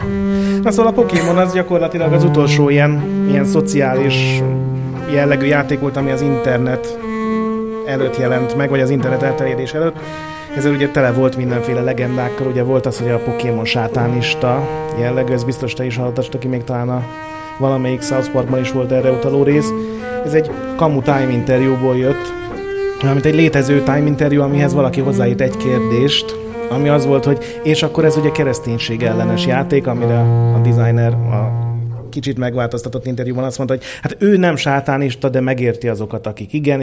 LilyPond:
\new Staff \with { instrumentName = "double bass" } { \time 4/4 \tempo 4 = 60 g4 fis4 d4 g4 | c4 c'4 ais4 a4 | ais4 dis4 dis'8 d'8 c'8 ais8 | gis4 ais4 dis2~ |
dis4 dis'4 d'8 c'8 ais8 a8 | b8 c'8 d'8 dis'8 f'8 g'4 c'8~ | c'8 f8 g8 a4 ais4. | dis4 f4 ais,2 | }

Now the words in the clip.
Na szóval a Pokémon az gyakorlatilag az utolsó ilyen, ilyen szociális jellegű játék volt, ami az internet előtt jelent meg, vagy az internet elterjedés előtt. Ezzel ugye tele volt mindenféle legendákkal, ugye volt az, hogy a Pokémon sátánista jellegű, ez biztos te is hallottad, aki még talán a valamelyik South Parkban is volt erre utaló rész. Ez egy kamu time interjúból jött, mint egy létező time interjú, amihez valaki hozzáírt egy kérdést, ami az volt, hogy és akkor ez ugye kereszténység ellenes játék, amire a designer a kicsit megváltoztatott interjúban azt mondta, hogy hát ő nem sátánista, de megérti azokat, akik igen,